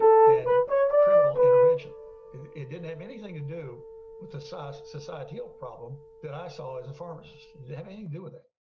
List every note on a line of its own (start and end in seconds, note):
0.00 0.43 A4
0.45 0.67 B4
0.68 0.90 C#5
0.90 1.35 D5
1.35 1.80 B4
1.80 8.06 A4